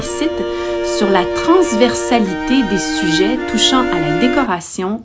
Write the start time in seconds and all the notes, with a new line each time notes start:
0.00 A#3 F4 A#4 D5
2.26 D#4 G5
3.35 D4 F4 F5